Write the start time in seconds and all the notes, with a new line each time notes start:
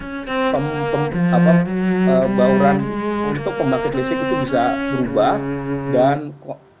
0.00 C#4
0.27 C4
0.55 A#3
1.13 F3
1.66 F#3
2.24 G3
2.79 G#3
3.36 A#3
3.92 C4
4.47 C#4
5.06 C#3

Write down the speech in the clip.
pem, pem, apa, eh, bauran untuk pembangkit listrik itu bisa berubah dan